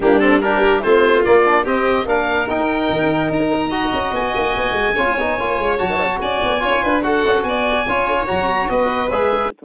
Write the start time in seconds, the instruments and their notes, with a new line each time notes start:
0.00 tuba G3, trombone A#3, violin D4, oboe G4
0.19 trombone C4, oboe A4
0.40 trombone D4, violin G4, oboe A#4
0.82 tuba A3, trombone C4, violin F4, oboe C5
1.24 trombone A#3, tuba A#3, oboe D5
1.45 trombone D4
1.63 tuba C4, trombone C4, violin G4, oboe D#5
2.05 tuba A#3, trombone D4, violin A#4, oboe F5
2.46 tuba D#4, trombone D#4, oboe G5
2.89 tuba D#3
3.30 tuba D#4, oboe A#5
3.69 trombone F#4, violin D#5
3.92 tuba C#4
4.11 tuba B3, oboe G#5
4.35 tuba A#3
4.56 tuba B3
4.72 tuba G#3
4.94 tuba C#4, trombone F4, violin C#5
5.17 tuba B3, trombone D#4
5.39 tuba A#3, trombone F4
5.58 tuba G#3
5.78 tuba F#3, trombone F#4, oboe A5
6.21 tuba C#4, violin D5, oboe G#5
6.42 tuba B3
6.59 tuba C#4, trombone F4, violin C#5
6.83 tuba D4, violin B4
7.02 trombone F#4, violin A4, oboe F#5
7.24 tuba C#4
7.43 tuba B3, violin D5, oboe G#5
7.86 tuba C#4, trombone F4, violin C#5
8.26 tuba F#3, trombone F#4, oboe A#5
8.69 tuba B3, violin B4, oboe D#5
9.10 tuba G#3, trombone G#4, oboe E5